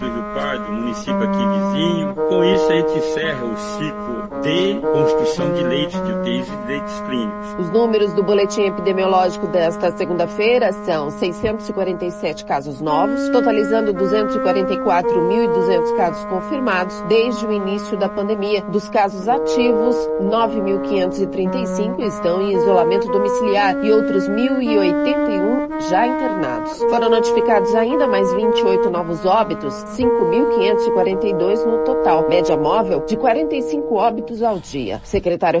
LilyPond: \new Staff \with { instrumentName = "bassoon" } { \time 4/4 \tempo 4 = 56 gis4 g4 dis4 gis4 | cis8 dis8 f8 fis8 gis2~ | gis1 | cis'4 c'4 ais4 gis4~ |
gis2 dis4 cis4 | fis8 gis8 ais8 b8 cis'4 d'4 | dis'4 ais4 b8 ais8 gis4 | ais4 dis2. | }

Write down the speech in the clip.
do Rio Pardo, município aqui vizinho. Com isso a gente encerra o ciclo de construção de leitos de UTIs e leitos clínicos. Os números do boletim epidemiológico desta segunda-feira são 647 casos novos, totalizando 244.200 casos confirmados desde o início da pandemia. Dos casos ativos, 9.535 estão em isolamento domiciliar e outros 1.081 já internados. Foram notificados ainda mais 28 novos óbitos, 5.542 no total, média móvel de 45 óbitos ao dia. O secretário